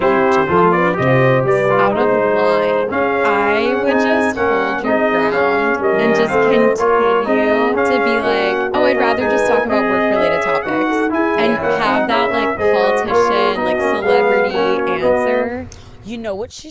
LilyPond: <<
  \new Staff \with { instrumentName = "trumpet" } { \time 4/4 \tempo 4 = 124 c''4. d''8 dis''4 d''4 | c''2 f''4. fis''8 | gis''4 fis''4 dis''4 f''4 | dis''4 f''8 dis''8 cis''4 dis''4 |
f''4 fis''4 dis''4 gis''4 | dis''4 e''4 fis''4 gis''4 | fis''4 e''4 dis''4 cis''4 | dis''4 f''4 fis''8 cis''8 dis''4 | }
  \new Staff \with { instrumentName = "horn" } { \time 4/4 g'4 a'8 b'8 c''4 b'4 | c''2 gis'2~ | gis'4 ais'4 gis'2 | ais'4 c''4 ais'4 gis'4~ |
gis'4 fis'2 b'4 | dis''4. cis''8 b'8 a'8 gis'4 | cis''8 dis''8 gis'8 ais'8 c''4 ais'8 gis'8 | fis'4 gis'4 fis'2 | }
  \new Staff \with { instrumentName = "trombone" } { \time 4/4 e'4 f'4 g'4. f'8 | dis'2 cis'2 | dis'4 cis'4 dis'4 cis'4~ | cis'4 c'4 f'4 dis'4 |
cis'2 b8 cis'8 dis'4 | gis'2 fis'4 e'4~ | e'8 dis'8 e'8 cis'8 gis'8 fis'8 f'4 | dis'8 cis'8 b4 cis'4 b4 | }
  \new Staff \with { instrumentName = "tuba" } { \time 4/4 c'4 f4 c4 g4 | gis2 cis'2 | c'4 ais4 c'4 cis'4 | g4 a4 ais4 c'4 |
cis'4 ais4 b8 ais8 gis8 ais8 | c'4 cis'4 dis'4 e'8 cis'8 | ais8 c'8 cis'4 gis4 ais4 | b8 ais8 gis4 ais4 b4 | }
>>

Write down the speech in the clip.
do you do on the weekends? Out of line. I would just hold your ground and just continue to be like, oh, I'd rather just talk about work related topics and Yeah. have that like politician, like celebrity answer. You know what she